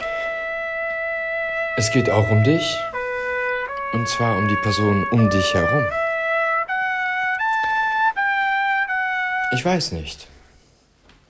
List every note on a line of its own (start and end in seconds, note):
0.00 2.93 E5
2.93 3.67 B4
3.67 5.15 C#5
5.17 5.91 D5
5.91 6.65 E5
6.67 7.38 F#5
7.38 8.12 A5
8.15 8.88 G5
8.88 9.62 F#5